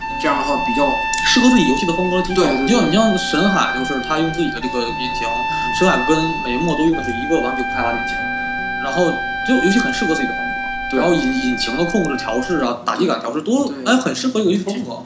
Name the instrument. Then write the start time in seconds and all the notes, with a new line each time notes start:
oboe
0.00 A5
2.30 G5
4.60 A5
6.91 G5